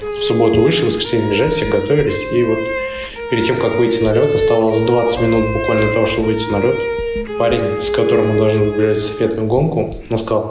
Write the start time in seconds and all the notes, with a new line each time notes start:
0.00 G#4
1.03 A#4
2.06 C5
3.14 A#4
4.11 A4
4.69 A#4
5.15 C5
6.22 A#4
7.27 G#4